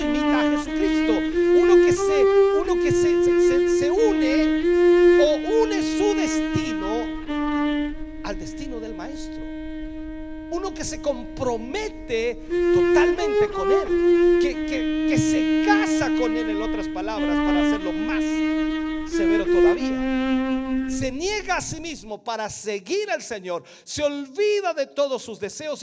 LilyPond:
\new Staff \with { instrumentName = "viola" } { \time 4/4 \tempo 4 = 91 d'4 dis'4 f'4 g'4 | f'2 dis'4 f'4 | dis'2. d'4 | dis'1~ |
dis'2. f'4 | gis'8 g'8 f'4 dis'2~ | dis'2 d'4 dis'4~ | dis'4 e'8 f'8 c'2 | }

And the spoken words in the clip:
imita a Jesucristo, uno que se, uno que se, se, une o une su destino al destino del maestro, uno que se compromete totalmente con él, que, que, que se casa con él, en otras palabras, para hacerlo más severo todavía se niega a sí mismo para seguir al Señor, se olvida de todos sus deseos